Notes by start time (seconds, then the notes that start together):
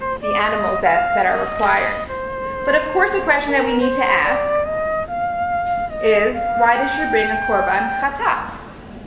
0.00 C5
0.21 D5
0.41 D#5
0.83 F5
1.23 D#5
2.07 C5
3.46 A#4
3.80 C5
4.24 D5
4.64 D#5
5.07 F5
5.89 D#5
6.32 F5
6.73 G5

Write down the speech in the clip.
the animals that, that are required. But of course, a question that we need to ask is, why does she bring a korban chatat?